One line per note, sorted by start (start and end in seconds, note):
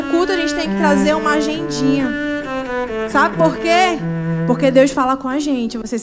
0.00 0.22 C#4
0.22 0.65 D4
0.65 1.09 G3
1.09 1.54 A3
1.55 2.00 D3
2.02 2.44 D4
2.44 2.65 C4
2.65 2.88 B3
2.88 3.10 A3
3.11 3.33 G#3
3.34 3.53 E3
3.53 3.98 A3
3.98 4.87 E3